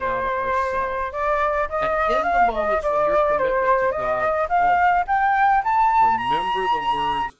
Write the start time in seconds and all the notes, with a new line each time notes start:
0.00 C5
1.12 D5
1.69 D#5
2.23 F5
2.54 D#5
2.82 D5
3.38 C5
3.91 D#5
4.49 F5
5.07 G5
5.64 A5
6.17 A#5